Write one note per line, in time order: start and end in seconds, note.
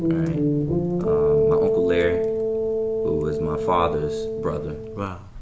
0.00 0.33 E3
0.33 0.67 D3
0.69 1.02 F3
1.02 5.07 A3